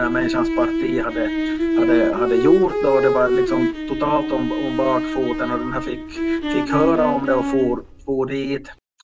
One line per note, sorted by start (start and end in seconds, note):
0.00 1.07 E4
1.07 1.59 D#4
1.59 2.13 E4
2.13 2.67 F#4
2.69 3.22 G#4
3.22 3.48 F#4
3.48 3.73 E4
3.73 6.14 D#4
6.16 6.42 E4
6.42 6.67 D4
6.67 6.94 C#4
6.95 7.22 B3
7.24 7.78 C#4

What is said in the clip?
här människans parti hade, hade, hade gjort då. Det var liksom totalt om, om bakfoten och den här fick, fick höra om det och for, for dit.